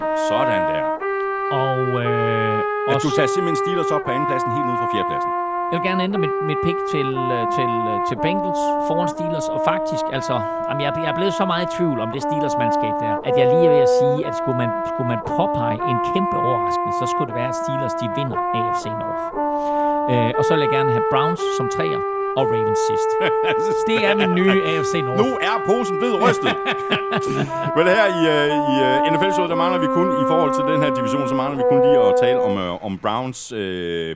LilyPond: \new Staff \with { instrumentName = "trombone" } { \time 4/4 \tempo 4 = 59 dis'4 g'4 gis'4 g'4 | f'2 g'4 f'4 | d'4 dis'4 e'2 | d'4 b4 e'4 d'8 f'8~ |
f'4 e'4 f'8 e'8 d'4 | a'4 g'4 a'2 | g'2. e'4 | d'4 c'2 b4 | }